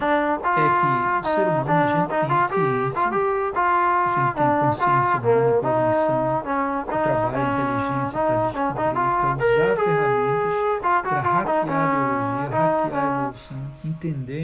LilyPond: \new Staff \with { instrumentName = "trombone" } { \time 4/4 \tempo 4 = 144 d'4 f'2 dis'4 | d'4 dis'8 f'8 g'4 f'8 g'8~ | g'8 f'2 d'4 f'8~ | f'8 ais4 dis'2 cis'8~ |
cis'8 dis'4 cis'2 dis'8~ | dis'8 cis'8 dis'8 f'4 ais'4 gis'8~ | gis'2 f'8 fis'8 f'8 dis'8 | cis'2 dis'4 cis'4 | }